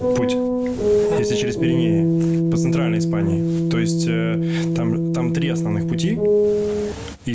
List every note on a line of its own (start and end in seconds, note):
0.00 0.77 B3
0.78 1.55 G#3
1.57 6.16 E3
6.16 6.92 G#3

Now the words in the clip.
путь, если через Пиренеи, по центральной Испании. То есть э, там, там три основных пути. И